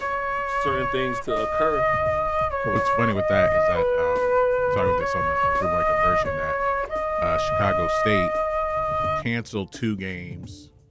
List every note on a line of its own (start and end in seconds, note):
0.00 1.23 C#5
1.27 2.50 D#5
2.50 3.13 C#5
3.14 3.74 D#5
3.74 4.99 B4
5.00 5.61 C#5
5.61 6.24 D#5
6.24 6.86 C#5
6.89 9.22 D#5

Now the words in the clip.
certain things to occur. Correct. What's funny with that is that um, we're talking about this on the uh, three point conversion that uh, Chicago State canceled two games